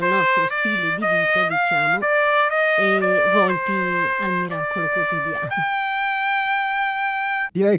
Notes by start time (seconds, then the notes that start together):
0.01 C5
0.50 D5
1.01 D#5
1.50 F5
2.01 D5
2.50 D#5
3.00 D5
3.48 C5
4.50 D5
5.50 G5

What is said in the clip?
il nostro stile di vita, diciamo, e volti al miracolo quotidiano. Direi